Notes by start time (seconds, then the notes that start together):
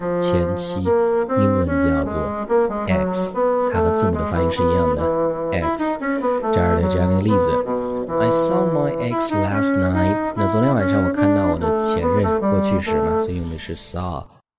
0.00 F3
0.84 A#3
1.28 C4
1.66 C#4
2.04 G#3
2.48 A#3
2.68 G#3
2.88 F#3
3.34 B3
3.71 A3
4.13 G#3
4.33 E3
4.55 B3
4.96 E3
5.61 E4
5.78 D#4
5.99 C#4
6.20 B3
6.41 A3
6.80 F#3
7.27 B3
7.63 B2
8.07 E3
9.09 E4
9.29 D#4
9.50 C#4
9.93 D#4
10.35 E4
10.77 C#4
11.15 D4
11.60 A3
12.01 B3
12.22 A3
12.40 G3
12.85 A3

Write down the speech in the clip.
前妻英文叫做 X，它和字母的发音是一样的 X。这儿的这样的一个例子，I saw my ex last night。那昨天晚上我看到我的前任，过去时嘛，所以用的是 saw。